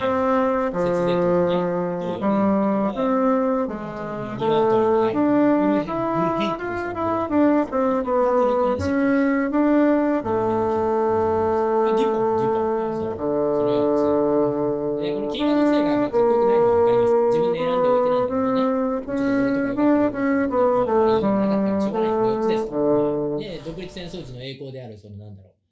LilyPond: \new Staff \with { instrumentName = "bassoon" } { \time 4/4 \tempo 4 = 82 c'4 f2 g4 | c'4 gis4 a4 d'4 | e'4 f'8 e'8 d'8 c'8 b4 | cis'4 d'4 a2~ |
a2 d2~ | d4 d'4 ais2 | b4 c'4 cis'4 d'8 cis'8 | b8 a8 g4 a4 d4 | }